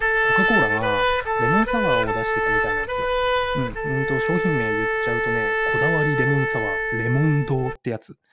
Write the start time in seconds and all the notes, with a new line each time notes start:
0.00 A4
0.81 B4
1.25 A4
1.66 B4
2.06 A4
2.87 B4
3.74 A4